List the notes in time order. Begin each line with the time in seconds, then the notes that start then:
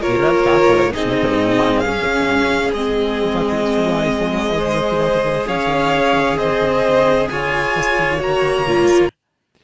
0.00 A#3 F4 A#4 C#5
0.93 C4 D#4 G#4 D#5
1.79 C#4 F5
2.73 G#3 C4 D#5
4.53 G#4 C5
5.47 C#4 C#5 F5
6.37 C4 C5 D#5
7.29 F4 C#5 G#5
8.17 A#3 F#4 A#5
8.67 F4